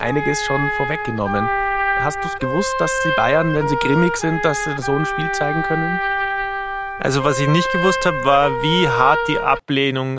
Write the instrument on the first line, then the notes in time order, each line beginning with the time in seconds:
oboe
0.00 G#4
1.24 G4
2.40 C5
3.59 A#4
4.19 G#4
4.81 G4
7.18 C5
8.41 A#4